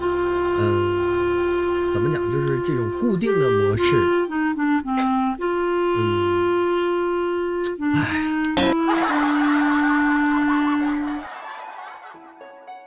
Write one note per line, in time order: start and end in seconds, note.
0.00 3.21 F4
3.23 3.75 G4
3.75 4.27 F4
4.27 4.54 D#4
4.55 4.81 D4
4.83 5.36 C4
5.38 7.78 F4
7.78 8.05 D4
8.05 8.58 D#4
8.58 9.07 E4
9.07 11.21 D4